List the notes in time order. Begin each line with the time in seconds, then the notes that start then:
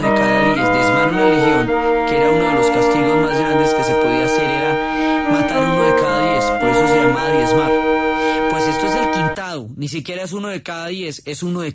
0.00 G3 D#4 A#4 D#5
0.55 G#3 B4 F5
1.11 D#3 A#4 F#5
1.36 A4
1.66 A#3 A#4 F5
2.21 D4
3.29 D#3 D#4 G5
4.97 D#4
5.23 D4
5.51 C4 C5
5.77 A#3
6.06 G#3 F5
6.60 A#3 D4 A#4
7.14 D#3 D#4 G5
8.81 D#4